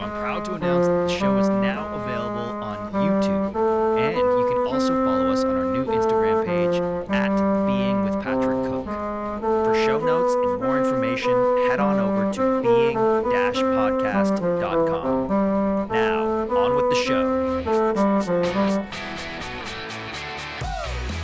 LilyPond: \new Staff \with { instrumentName = "bassoon" } { \time 4/4 \tempo 4 = 102 gis4 f4 g4 gis4~ | gis4 g4 a4 b4 | c'2 a4 f4 | g2 c4 gis4 |
a4 b4 c'4 b4 | g4 c'8 ais8 a8 b8 c'4 | g8 f8 e8 c8 g4 a4 | b4 c'4 a8 g8 f8 g8 | }